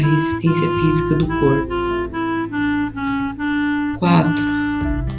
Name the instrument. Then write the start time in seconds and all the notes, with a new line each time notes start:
clarinet
0.01 E4
0.43 F4
1.26 E4
1.67 F4
2.10 E4
2.49 D4
2.93 C#4
3.35 D4
4.01 C#4
4.19 D4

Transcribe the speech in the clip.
resistência física do corpo. 4.